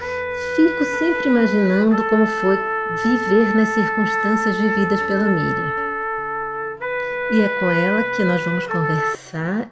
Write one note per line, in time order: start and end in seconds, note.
0.00 1.87 B4
1.91 6.80 A4
6.80 8.68 B4
8.69 9.15 A4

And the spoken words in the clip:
Fico sempre imaginando como foi viver nas circunstâncias vividas pela Miriam. E é com ela que nós vamos conversar